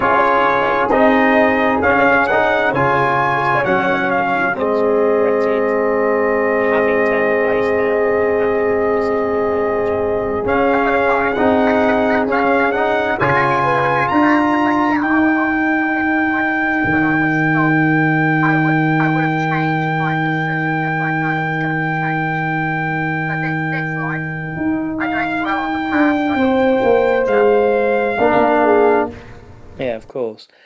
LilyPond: <<
  \new Staff \with { instrumentName = "trumpet" } { \time 4/4 \tempo 4 = 66 cis''4 dis''4 f''8 fis''8 gis''4 | fis''8 f''8 dis''2.~ | dis''2.~ dis''8 f''8~ | f''8 fis''4 f''8 fis''8 gis''4 ais''8~ |
ais''8 g''2.~ g''8~ | g''1~ | g''2.~ g''8 f''8 | g''2 f''2 | }
  \new Staff \with { instrumentName = "horn" } { \time 4/4 gis'2. cis''4~ | cis''4 gis'2.~ | gis'1~ | gis'2~ gis'8 cis''8 b'8 ais'8~ |
ais'1~ | ais'1~ | ais'1~ | ais'4 c''2 ais'8 gis'8 | }
  \new Staff \with { instrumentName = "trombone" } { \time 4/4 f'4 dis'4 cis'8 dis'8 f'4 | cis'4 c'2.~ | c'2.~ c'8 cis'8~ | cis'8 dis'4 cis'8 dis'8 f'4.~ |
f'8 dis'2.~ dis'8~ | dis'1~ | dis'1~ | dis'2. d'4 | }
  \new Staff \with { instrumentName = "tuba" } { \time 4/4 cis'4 c'4 cis'4 cis4 | fis4 gis2.~ | gis2.~ gis8 cis'8~ | cis'8 c'4 cis'4 cis4 d'8~ |
d'8 dis'2 dis4.~ | dis1~ | dis2. dis'4~ | dis'8 d'8 c'8 ais8 gis4 ais4 | }
>>